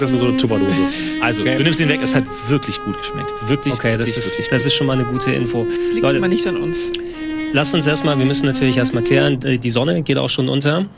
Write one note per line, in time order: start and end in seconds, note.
0.00 0.44 C4
0.48 0.91 C#4
0.91 1.80 D#4
1.80 2.25 C4
2.25 4.03 G#4
4.03 4.92 A#4
4.94 5.15 G#4
5.15 5.36 G4
5.36 7.13 F4
7.13 7.57 D#4
7.61 8.49 C#4
8.49 8.91 C4
8.91 9.35 F4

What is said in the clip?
das in so eine Tupperdose. Also, Okay. du nimmst ihn weg, es hat wirklich gut geschmeckt. Wirklich, Okay, das wirklich, ist, wirklich das ist schon mal eine gute Info. Das liegt Leute, immer nicht an uns. Lasst uns erstmal, wir müssen natürlich erstmal klären, äh, die Sonne geht auch schon unter.